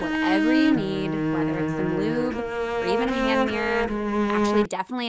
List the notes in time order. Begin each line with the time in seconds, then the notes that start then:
0.00 D#4
0.75 D#3
2.32 A#3
3.09 C4
3.49 A#3
3.88 G#3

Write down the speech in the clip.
whatever you need, whether it's some lube or even a hand mirror. Actually, definitely